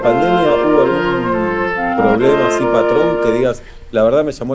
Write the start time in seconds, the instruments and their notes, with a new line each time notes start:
0.00 bassoon A3, clarinet F4, oboe C5, flute F5
0.45 bassoon A#3, flute D5
0.67 oboe A#4
0.84 bassoon F3, flute C5
1.32 oboe A4
1.75 clarinet C4, flute F5
1.96 bassoon G3, oboe A#4
2.18 bassoon A3, clarinet F4, oboe C5, flute D#5
2.58 bassoon A#3, oboe A#4, flute D5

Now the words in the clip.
pandemia hubo algún problema así patrón que digas, la verdad me llamó